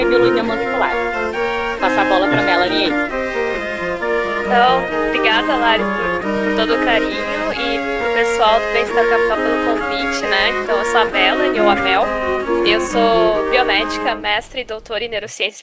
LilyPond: <<
  \new Staff \with { instrumentName = "trumpet" } { \time 4/4 \tempo 4 = 135 ais'4 f''2 g''4 | gis''4 f''4 g''8 f''8 dis''4~ | dis''4 d''4 dis''2 | c''4 cis''4 dis''2~ |
dis''4 f''2 dis''4 | cis''4 dis''4 f''4 dis''4 | cis''4 dis''4 f''4 dis''4 | cis''2. c''4 | }
  \new Staff \with { instrumentName = "viola" } { \time 4/4 f'4 ais'4 cis''8 c''8 cis''4 | c''4 ais'2 c''4~ | c''4 ais'2 gis'8 g'8 | gis'2 ais'4 gis'8 ais'8 |
c''4 cis''2 c''4 | ais'4 gis'4. cis''8 c''4 | ais'4 gis'8 fis'8 f'8 g'8 gis'8 fis'8 | f'4 dis'8 f'8 g'4 gis'4 | }
  \new Staff \with { instrumentName = "cello" } { \time 4/4 cis'8 dis'8 f'2 ais'4 | dis'4 f'4 dis'8 f'8 g'4 | f'2 ais4 dis'4~ | dis'4 f'4 dis'2 |
gis'2 ais'4 gis'4 | f'4 dis'4 cis'8 gis'4 fis'8 | f'4 dis'4 gis8 ais8 c'4 | cis'8 c'8 ais4 dis'2 | }
  \new Staff \with { instrumentName = "bassoon" } { \time 4/4 ais8 c'8 cis'8 c'8 ais8 a8 ais4 | c'4 d'4 dis'8 d'8 c'8 ais8 | gis8 f8 ais8 gis8 g8 f8 dis4 | gis4 g8 f8 g4 c'4 |
gis4 cis'4 ais4 gis4 | ais4 c'4 cis'4 gis4 | ais4 c'4 cis'4 gis4 | ais8 gis8 g8 f8 dis4 gis4 | }
>>